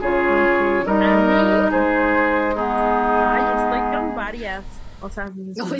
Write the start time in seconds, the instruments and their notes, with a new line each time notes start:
0.00 bassoon C#3, clarinet F4, oboe G#4, flute C#5
0.85 bassoon G3, clarinet D#4, oboe A#4, flute D#5
1.70 bassoon G#3, oboe G#4, flute C5
2.54 clarinet B3, oboe D#4, flute G#4